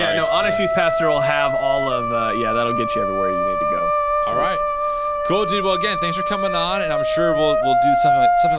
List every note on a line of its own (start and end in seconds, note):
0.00 1.90 E5
1.90 6.66 D5
6.66 7.61 D#5
7.61 8.57 F5